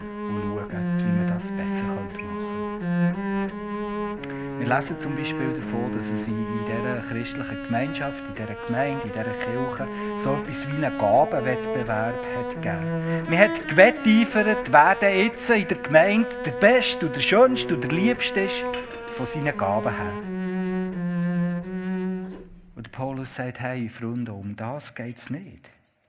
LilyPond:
\new Staff \with { instrumentName = "cello" } { \time 4/4 \tempo 4 = 86 gis4 f4 g4 gis4 | f8 g8 gis4 cis4 dis4 | gis,4 gis4 cis'2 | ais4 b4 gis4 cis'4 |
a4 b4 e4 e'8 dis'8 | cis'8 b8 ais4 b2~ | b4 b,4 b4 ais4 | gis4 fis4 f4 fis4 | }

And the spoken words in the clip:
und schauen, wie man das besser machen könnte. Wir lesen zum Beispiel davon, dass es in dieser christlichen Gemeinschaft, in dieser Gemeinde, in dieser Kirche so etwas wie einen Gabenwettbewerb hat gegeben. Man hat gewetteifert, wer denn jetzt in der Gemeinde der Beste, der Schönste oder der Liebste ist von seinen Gaben her. Und Paulus sagt, hey Freunde, um das geht es nicht.